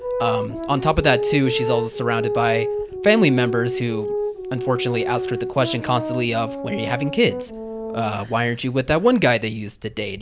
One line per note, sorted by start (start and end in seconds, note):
0.00 0.48 B4
0.49 0.70 E4
0.70 0.94 F#4
0.95 1.42 G#4
1.42 1.90 A4
1.91 2.88 G#4
2.88 3.85 F#4
3.85 4.34 G#4
4.34 5.55 F#4
5.56 5.77 E4
5.77 6.25 D#4
6.26 7.22 C#4
7.24 7.46 B3
7.46 8.19 A3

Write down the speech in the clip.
Um, on top of that too she's also surrounded by family members who unfortunately ask her the question constantly of when are you having kids uh, why aren't you with that one guy they used to date?